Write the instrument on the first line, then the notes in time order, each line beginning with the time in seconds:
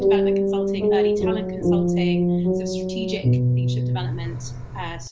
tuba
0.00 G3
0.80 G#3
1.21 F#3
1.63 F3
2.44 F#3
3.23 B2